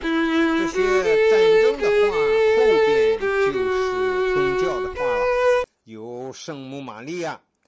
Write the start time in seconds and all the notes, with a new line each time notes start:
0.03 E4
0.73 F#4
1.03 A4
1.79 G#4
2.12 A4
3.20 G4
3.53 F#4
4.95 B4